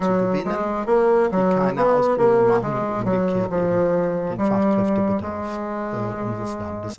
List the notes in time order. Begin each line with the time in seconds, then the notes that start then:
0.00 F#3
0.44 G#3
0.86 A#3
1.30 F#3
1.75 B3
2.17 A#3
2.61 G#3
3.04 F#3
3.49 F3
4.37 G3
5.21 G#3